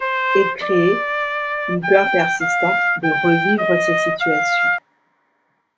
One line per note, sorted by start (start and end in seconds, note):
0.00 0.58 C5
0.61 1.81 D5
1.82 2.40 G5
2.40 3.00 F5
3.02 3.57 G5
3.57 4.17 D#5
4.19 4.78 F5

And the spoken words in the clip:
et créer une peur persistante de revivre ces situations.